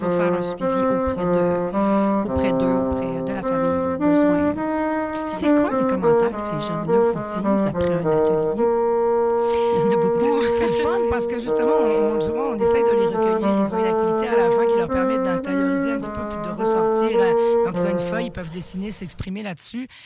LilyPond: \new Staff \with { instrumentName = "bassoon" } { \time 4/4 \tempo 4 = 105 f4 c'4 f4 g4 | c2 c'4 d'4 | dis'4. d'8 c'8 ais8 gis4 | ais8 gis8 g8 f8 dis4 ais4~ |
ais1 | dis2 ais4 a8 g8 | a4 ais4 c'4 cis'4 | gis4 a4 ais4 f4 | }